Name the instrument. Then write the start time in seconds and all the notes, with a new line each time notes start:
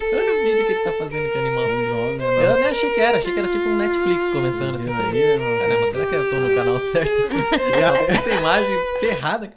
violin
0.00 A4
1.10 A#4
2.19 C5
2.71 A#4
3.24 F4
4.87 A#4
5.13 A4
5.39 A#4
5.93 G4
7.03 G#4
7.31 A#4
7.56 C5
8.14 B4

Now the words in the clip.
Olha o vídeo que ele tá fazendo, que animal. Um drone, né? Eu nem achei que era, achei que era tipo um Netflix começando assim. Eu falei, aí, meu irmão? caramba, será que eu tô no Ah. canal certo? E, a- Uma puta imagem ferrada.